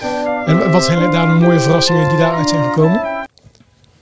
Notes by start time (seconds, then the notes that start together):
0.00 B3 D4 D5 G5
0.25 F5
0.45 C4 G4 C5 E5
0.93 D4 F4 F5
1.19 B4
1.40 E4 G4 C5 G5
1.86 F4 A5
2.31 D4 D5 A#5
2.78 C#4 E4 E5 A5
3.04 G5